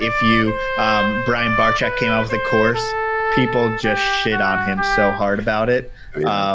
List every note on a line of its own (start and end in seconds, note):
0.00 0.45 D5
0.46 1.36 C5
1.37 1.81 D5
1.81 2.26 B4
2.29 2.73 C5
2.73 3.83 A4
3.83 4.28 G4
4.31 4.76 F#4
4.76 5.21 G4